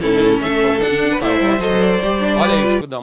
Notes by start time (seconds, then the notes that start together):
0.00 A2 C#4 E4 A4
0.40 A3 A4 E5
0.79 D4 F#5
1.11 B4
1.20 A3 E4 C5 E5
1.40 G3
1.58 F#3 A4 D#5
1.81 D5
2.02 G3 G4
2.20 D4
2.41 G4 B4
2.62 F4